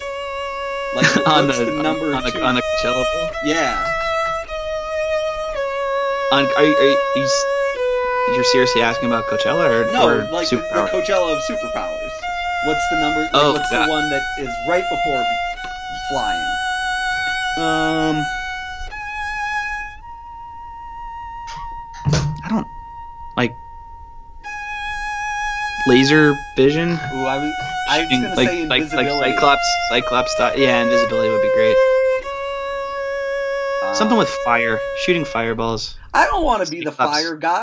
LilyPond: \new Staff \with { instrumentName = "violin" } { \time 4/4 \tempo 4 = 54 cis''2 dis''4 e''4 | dis''4 cis''2 b'4 | cis''4 dis''2 f''4 | fis''4 f''4 fis''2~ |
fis''4 gis''4 ais''2~ | ais''2 gis''2 | fis''2 f''4 dis''8 cis''8 | c''4 cis''2. | }